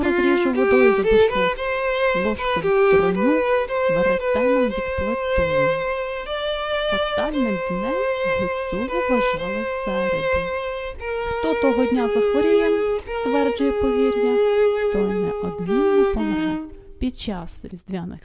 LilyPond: \new Staff \with { instrumentName = "violin" } { \time 4/4 \tempo 4 = 115 f'4 g'4 a'8 b'8 c''4~ | c''8 b'8 g'4 b'4 c''4 | b'4 c''2. | d''2 c''2~ |
c''4 b'4 c''2~ | c''4 ais'2 gis'4~ | gis'4 ais'4 gis'2~ | gis'2 g'4 dis'4 | }